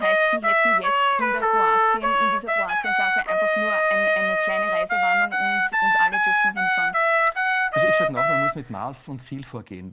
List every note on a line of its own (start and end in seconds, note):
0.00 0.41 D#5
0.42 0.83 E5
0.83 1.20 C#5
1.20 1.40 B4
1.41 2.01 A4
2.01 2.42 C#5
2.47 2.67 E5
2.68 2.84 G#5
2.84 3.24 F#5
3.26 4.88 D#5
4.88 5.29 F5
5.30 5.71 F#5
5.72 6.11 A5
6.11 6.52 G#5
6.55 6.93 F#5
6.93 7.34 E5
7.35 7.72 F#5
7.72 8.12 D#5
8.16 8.56 E5